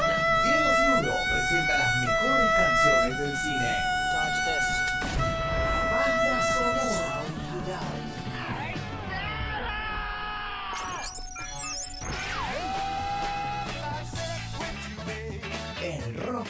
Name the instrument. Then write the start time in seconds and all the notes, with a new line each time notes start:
violin
0.00 E5
1.03 F#5
2.06 E5
3.10 F#5
5.18 E5
7.24 F#5